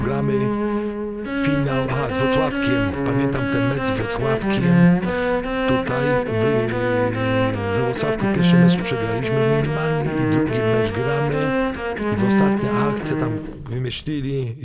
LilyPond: \new Staff \with { instrumentName = "cello" } { \time 4/4 \tempo 4 = 143 gis2. cis'4 | c'8 ais8 c'4 cis'4 cis4 | cis'4 c'8 ais8 a8 g8 f4 | b4 c'4 b4 a4 |
b4 c'4 ais4 a8 g8 | f4 ais4 a4 ais4 | dis4 a4 ais4 c'4 | ais8 gis8 g4 gis4 dis4 | }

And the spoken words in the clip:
gramy, finał, aha, z Wocławkiem, pamiętam ten mecz z Wocławkiem, tutaj w, yy, we Wrocławku pierwszy mecz przegraliśmy minimalnie i drugi mecz gramy. I w ostatnia akcja tam wymyślili